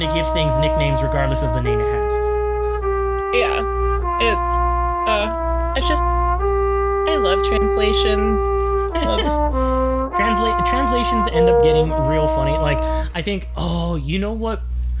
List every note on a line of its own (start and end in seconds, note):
0.00 1.63 D#4
1.64 2.82 G#4
2.82 4.00 G4
4.01 5.20 F4
5.20 5.79 E4
5.80 6.39 F4
6.39 8.91 G4
8.91 9.21 E4
9.23 9.50 D4
9.50 10.10 C4
10.12 11.31 F4
11.31 11.88 A#3
11.88 13.06 D#4